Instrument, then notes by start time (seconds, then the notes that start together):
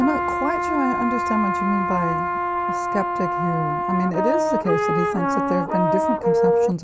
trombone
0.00 F4
4.13 D#4
4.66 G#4
5.16 C#4
5.70 D#4
6.21 A#3